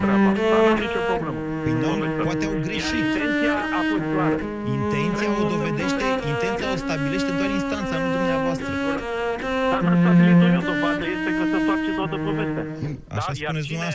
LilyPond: \new Staff \with { instrumentName = "cello" } { \time 4/4 \tempo 4 = 150 g4 a4 ais4 dis4~ | dis2. dis'4 | d'4 dis'4 dis4 gis4~ | gis2~ gis8 cis'8 c'8 ais8~ |
ais8 c'8 cis'2~ cis'8 c'8~ | c'4. cis'4 ais4 c'8~ | c'8 f2 d'4 dis'8~ | dis'2 dis2 | }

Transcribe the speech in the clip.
treaba asta, n-au nicio problemă. Păi n-au, poate au greșit. Iar intenția a fost clară. Intenția Restul o dovedește, intenția o stabilește doar instanța, nu dumneavoaă. Nu, dar n-am stabilit-o eu. Dovadă este că se întoarce toată povestea. Mm, așa da? iar cine,